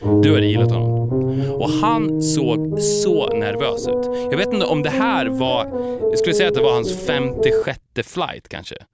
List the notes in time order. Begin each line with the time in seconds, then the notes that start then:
0.02 G#2
0.54 A#2
1.10 C3
1.36 C#3
1.63 D#3
2.70 G#3
3.26 A#3
3.84 B3
4.91 C4
5.45 C#4
5.71 B3
6.00 A3
6.26 G#3
6.55 A3
6.83 F#3
7.06 B3
7.37 A3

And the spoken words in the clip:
Du hade gillat honom. Och han såg så nervös ut. Jag vet inte om det här var, jag skulle säga att det var hans femte, sjätte flight kanske.